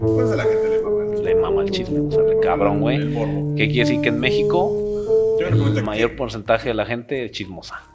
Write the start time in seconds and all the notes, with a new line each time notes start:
0.00 A2
0.41 A3
0.83 G#3
1.25 A3
1.48 G3
1.70 F#3
1.88 D3
2.11 A3
2.53 D3
3.78 D4
4.21 G#3
5.06 A3
5.48 A2